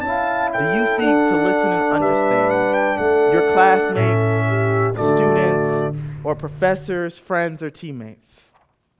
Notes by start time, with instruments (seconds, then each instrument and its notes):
0.00 tuba C#4, trombone E4, trumpet A5
0.07 horn F5
0.52 horn A4, trumpet G5
0.98 tuba D4, trombone D4, trumpet F#5
1.99 tuba G3, horn B4, trumpet E5
2.50 trumpet F#5
2.73 trumpet G5
2.97 tuba A3, horn A4, trumpet F#5
3.95 tuba A2, trombone C#4, trumpet E5
4.47 horn G4
4.95 tuba D3, trombone A3, horn F#4, trumpet D5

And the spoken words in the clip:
Do you seek to listen and understand your classmates, students, or professors, friends, or teammates?